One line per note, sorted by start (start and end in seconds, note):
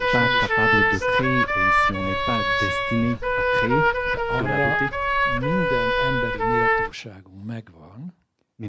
0.00 0.48 B4
0.48 0.97 A4
1.00 1.22 B4
1.22 1.46 C#5
1.46 1.92 D5
1.92 3.15 C#5
3.21 3.69 B4
3.69 3.93 A#4
3.93 4.17 B4
4.17 4.41 A#4
4.44 4.91 G#4
4.91 5.40 C#5
5.41 6.38 B4
6.38 6.87 A4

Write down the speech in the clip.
pas capable de créer et si on n'est pas destiné à créer de la beauté, mais